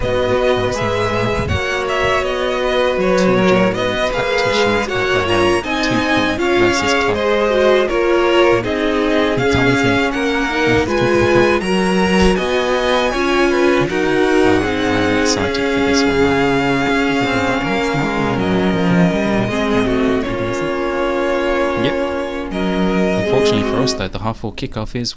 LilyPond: <<
  \new Staff \with { instrumentName = "violin" } { \time 4/4 \tempo 4 = 80 dis''4 e''4 fis''8 e''8 dis''4 | cis''4 dis''8 f''4 fis''8 ais''8 gis''8~ | gis''8 f''4 dis''4 cis''4 dis''8~ | dis''8 f''4 fis''4 gis''4 ais''8~ |
ais''8 gis''2 fis''4.~ | fis''8 f''2.~ f''8~ | f''8 dis''2~ dis''8 cis''4~ | cis''2 dis''2 | }
  \new Staff \with { instrumentName = "violin" } { \time 4/4 b'2 cis''4. b'8~ | b'8 ais'8 b'4. cis''4 dis''8~ | dis''8 cis''4 c''4 ais'4 gis'8~ | gis'4. ais'4 b'4 ais'8~ |
ais'8 dis''4 cis''8 b'8 ais'4 gis'8~ | gis'2.~ gis'8 ais'8~ | ais'2 gis'8 fis'8 f'4~ | f'2 ais'4 gis'8 fis'8 | }
  \new Staff \with { instrumentName = "viola" } { \time 4/4 fis'4 gis'4 fis'2~ | fis'4. gis'4 fis'8 f'8 dis'8~ | dis'8 f'8 gis'4 fis'8 f'4 dis'8~ | dis'8 cis'4. dis'8 f'4 fis'8~ |
fis'4. f'4 fis'4 dis'8~ | dis'8 cis'2.~ cis'8~ | cis'2 c'4 cis'4~ | cis'2. c'4 | }
  \new Staff \with { instrumentName = "cello" } { \time 4/4 b4 gis4 ais4 b4 | fis4 b8 ais8 gis8 ais4 c'8~ | c'8 cis'4 gis4 ais4 c'8~ | c'8 cis'4 ais4 gis4 fis8~ |
fis8 b4 cis'4 dis'4 c'8~ | c'8 cis'4 cis4 cis'8 c'8 ais8 | gis8 fis8 f8 g8 gis8 a8 ais4~ | ais2 fis4 gis4 | }
>>